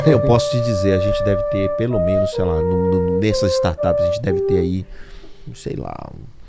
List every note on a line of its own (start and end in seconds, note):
0.00 1.89 D5
1.90 2.33 D#5
2.33 3.27 A#4
3.29 3.76 C5
3.78 4.25 D5
4.26 4.74 G4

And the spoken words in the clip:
Eu, eu posso te dizer, a gente deve ter pelo menos, sei lá, no- no- nessas startups, a gente deve ter aí, sei lá,